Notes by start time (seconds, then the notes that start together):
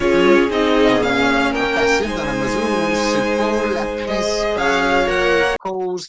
0.00 C#4 F4 G#4 C#5
0.50 C4 D#4 D#5
1.00 C#4 F5
1.50 A#3 A#4 G5
2.01 G#3 D#4 C5 G#5
4.07 G#4 D#5
4.56 C#4 C#5 F5
5.06 A#3 A#4 F#5